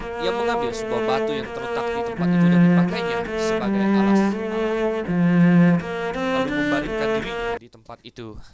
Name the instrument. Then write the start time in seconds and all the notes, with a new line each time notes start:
cello
0.00 A#3
0.71 A3
1.44 A#3
2.17 F3
2.89 A#3
3.26 A3
3.61 G3
4.31 A3
5.07 F3
5.80 A#3
6.14 C4
6.48 D4
6.86 A3
7.23 A#3